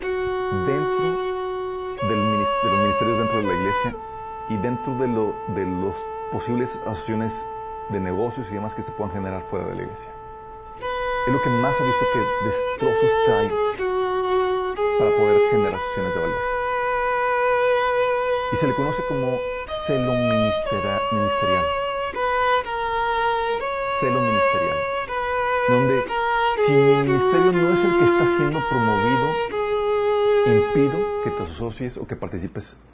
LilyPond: \new Staff \with { instrumentName = "violin" } { \time 4/4 \tempo 4 = 61 fis'2 cis''4. b'8 | a'1~ | a'2. b'4~ | b'4 a'8. gis'16 fis'4 gis'4 |
b'1 | dis''4 cis''4. b'8 ais'4 | cis''4. b'4 ais'8 gis'8 fis'8 | f'4 ais'4 gis'2 | }